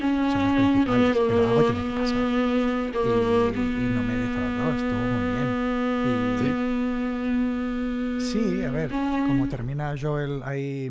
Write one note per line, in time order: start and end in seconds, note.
0.00 0.86 C#4
0.86 1.14 B3
1.14 1.73 A#3
1.73 2.92 B3
2.94 3.53 A#3
3.55 8.89 B3
8.90 9.50 C#4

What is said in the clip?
son los principales, pero algo tiene que pasar. Y, y no me defraudó, estuvo muy bien. Y, ¿Sí? Sí, a ver, como termina Joel ahí